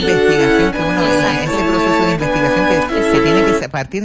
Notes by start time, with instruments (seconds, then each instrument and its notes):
0.00 cello D4, viola F#4, violin A4 F#5
0.37 cello C#4, viola E4
0.72 cello B3, viola D4, violin B4 G#5
1.45 cello A3, viola E4, violin C#5 A5
2.18 cello B3, viola D4, violin B4 G#5
2.88 cello C#4, viola E4, violin A4 E5